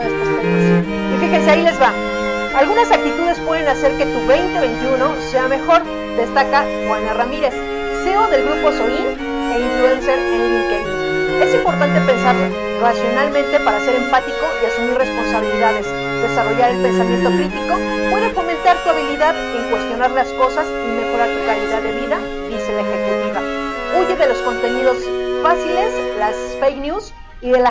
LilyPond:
<<
  \new Staff \with { instrumentName = "violin" } { \time 4/4 \tempo 4 = 72 ais'4 dis''4 f''2 | g''2. dis''4~ | dis''4 f''2 fis''4 | gis''4 fis''4 f''4 dis''4 |
f''4 fis''4 gis''8 fis''8 f''4 | ais''4 gis''4 fis''2 | f''2. dis''4 | e''4 fis''4 dis''2 | }
  \new Staff \with { instrumentName = "violin" } { \time 4/4 g'8 gis'8 ais'4 c''4 ais'4~ | ais'2. c''4~ | c''4 gis'2 ais'8 c''8 | cis''4. c''8 cis''4 c''4 |
cis''2 c''4 cis''4~ | cis''4 c''4 cis''4 dis''4 | cis''2. c''4 | cis''2 b'2 | }
  \new Staff \with { instrumentName = "viola" } { \time 4/4 dis'2. d'4 | dis'1~ | dis'4 cis'4 dis'4 cis'8 dis'8 | f'4 fis'4 gis'2~ |
gis'4 ais'4 dis'8 gis'4. | fis'8 f'8 dis'4 ais'4 gis'4~ | gis'1~ | gis'4 fis'2. | }
  \new Staff \with { instrumentName = "cello" } { \time 4/4 dis8 f8 g4 gis4 ais4 | dis2. gis4~ | gis4 cis'4 c'4 ais4~ | ais4 dis4 f8 fis8 gis4 |
cis'4 ais4 gis4 cis4 | fis4 gis4 ais4 c'4 | cis'2. gis4 | cis'8 b8 ais4 b2 | }
>>